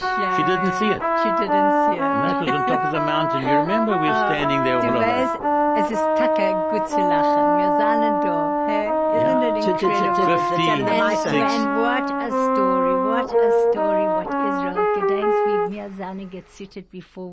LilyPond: \new Staff \with { instrumentName = "trombone" } { \time 4/4 \tempo 4 = 122 fis'2 e'4 d'4 | cis'4 fis'4 e'4 d'8 e'8 | fis'4 e'2 d'4 | dis'2 d'2~ |
d'2 dis'2 | f'2 dis'4 cis'4~ | cis'4 c'2 ais4 | dis'4 cis'4 gis'8 g'8 gis'4 | }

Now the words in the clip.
She didn't see it. She didn't see it. And that was on top of the mountain. You remember we were standing there, all of us. Weißt, Es ist Taka gut zu lachen. Wir sahen da. Hey? Isn't Ja. it incredible? to- to- Fifty, the and, Maisa. and what a story, what a story, what Israel gedenks wie wir sahen gezittert before